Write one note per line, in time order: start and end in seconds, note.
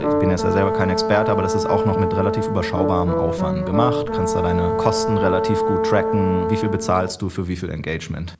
0.00 0.34 D3
0.36 2.72 A3
2.73 3.05 D3
3.05 3.37 E3
3.37 3.70 F#3
3.70 4.04 D3
4.06 7.09 A3